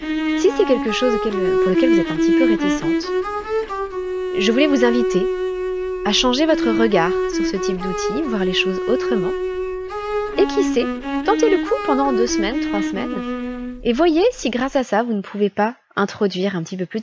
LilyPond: \new Staff \with { instrumentName = "viola" } { \time 4/4 \tempo 4 = 139 dis'4 cis'4 gis'4 fis'4 | e'8. dis'16 e'4 d'8 e'8 fis'8 gis'8 | a'8 g'8 fis'2.~ | fis'2. e'4 |
fis'4 e'8 fis'8 gis'4 fis'4~ | fis'2. gis'4 | cis'4 b8 cis'8 dis'4 gis'4 | fis'8 e'8 dis'4 b2 | }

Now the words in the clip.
Si c'est quelque chose pour lequel vous êtes un petit peu réticente, je voulais vous inviter à changer votre regard sur ce type d'outils, voir les choses autrement et qui sait, tentez le coup pendant deux semaines, trois semaines, et voyez si grâce à ça, vous ne pouvez pas introduire un petit peu plus